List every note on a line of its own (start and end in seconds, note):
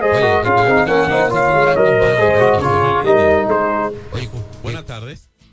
0.00 0.44 G#3
0.00 0.21 G#4
0.00 0.20 C5
0.00 0.44 D#5
0.20 0.43 F#4
0.20 0.42 A#4
0.43 0.66 C#4
0.43 0.65 F4
0.43 0.87 G#4
0.43 0.86 F5
0.66 0.87 C4
0.66 0.87 D#4
0.86 1.53 A#3
0.86 1.09 C#4
0.86 1.09 A#4
0.86 1.30 F#5
1.10 1.29 D#4
1.10 1.29 C5
1.29 1.73 F4
1.29 1.95 C#5
1.29 1.75 F5
1.53 1.75 G#3
1.75 2.19 F#3
1.75 2.18 A#4
1.75 2.60 D#5
1.97 2.07 C5
2.07 2.18 A#4
2.18 2.57 G#3
2.18 2.39 G#4
2.18 2.61 C5
2.39 2.61 F#4
2.57 3.01 C#3
2.57 3.05 F4
2.57 3.05 G#4
2.57 3.03 C#5
3.02 3.46 G3
3.02 3.92 D#4
3.02 3.47 A#4
3.02 3.48 D#5
3.47 3.91 G#3
3.47 3.91 G#4
3.47 3.93 C5